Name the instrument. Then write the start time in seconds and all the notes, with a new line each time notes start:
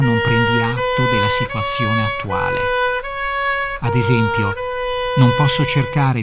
oboe
0.00 A#4
0.76 B4
1.48 C#5
2.29 B4
3.02 C#5
3.84 A#4
4.55 B4